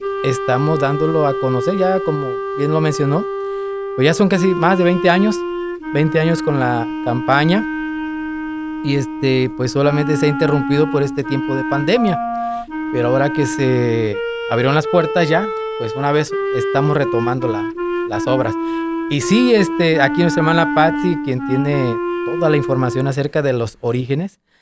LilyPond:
\new Staff \with { instrumentName = "clarinet" } { \time 4/4 \tempo 4 = 83 g'1~ | g'2 f'2 | dis'1~ | dis'4. cis'2 dis'8~ |
dis'8 ais4 dis'2 ais'8~ | ais'8 a'2 g'4 f'8 | e'8 f'8 e'16 d'16 e'4 f'8 e'8 d'8~ | d'4. cis'8 f'2 | }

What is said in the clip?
estamos dándolo a conocer ya como bien lo mencionó, pues ya son casi más de 20 años, 20 años con la campaña y este pues solamente se ha interrumpido por este tiempo de pandemia, pero ahora que se abrieron las puertas ya, pues una vez estamos retomando la- las obras. Y sí, este, aquí nuestra hermana Patsy, quien tiene toda la información acerca de los orígenes,